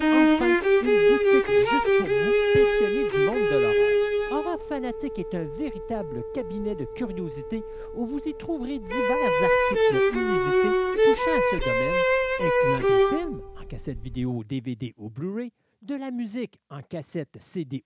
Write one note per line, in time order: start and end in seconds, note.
0.00 0.40 D#4
0.40 0.61 F4
0.63 0.84 G4
0.85 1.24 G#4
1.24 1.44 G4
1.46 1.65 G#4
1.65 1.85 A#4
1.85 2.05 G4
2.06 3.10 G#4
3.11 3.32 G4
3.33 4.56 G#4
4.56 8.90 A4
8.90 9.73 B4
9.73 9.92 A4
9.92 10.13 G4
10.14 10.96 F#4
10.96 11.16 A4
11.17 11.58 B4
11.61 12.39 C5
12.39 12.80 B4
12.81 13.23 G4